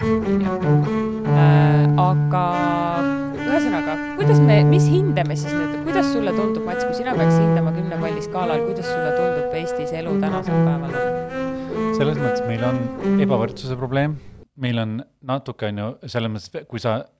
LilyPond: \new Staff \with { instrumentName = "double bass" } { \time 4/4 \tempo 4 = 143 a8 g8 fis8 d8 a4 d4~ | d2 d'4 cis'4 | d'2 d2~ | d4 d'4 cis'4 a4 |
b4 e2 gis4 | ais4 b2. | g8 fis8 e4 b4 c'4 | a4 b4 c'4 g4 | }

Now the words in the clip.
on ju äh,. aga ühesõnaga, kuidas me, mis hinde me siis nüüd, kuidas sulle tundub, Mats, kui sina peaks hindama kümne palli skaalal, kuidas sulle tundub Eestis elu tänasel päeval on? Selles mõttes meil on ebavõrdsuse probleem, meil on natuke, on ju, selles mõttes, kui sa